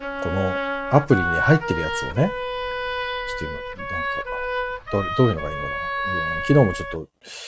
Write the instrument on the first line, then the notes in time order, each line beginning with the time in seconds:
oboe
0.00 C#4
1.09 F#4
1.60 A#4
2.15 B4
3.77 C#5
4.25 B4
4.86 D#5
5.36 C#5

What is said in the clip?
このアプリに入ってるやつをね。ちょっと今、なんか、ど、どういうのがいいのかな。うん、昨日もちょっと、